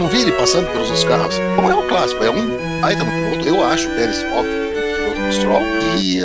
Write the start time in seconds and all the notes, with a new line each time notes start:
0.00 A#3 F#4 C#5 F#5
0.24 E5
0.44 B3 D#5
0.66 G#4 B4
0.74 A4
0.87 E3 G#4 C#5
1.28 F#3 F#4 A#4
1.73 B3 B4 D#5
2.18 B2
2.57 E3 E4 G#5
3.43 E4 G5
3.87 D4
4.29 C#4 A4
4.73 D4 F#5
5.14 G3 B4 G5
5.36 F#5
5.50 G5
5.58 A3 E4 C#5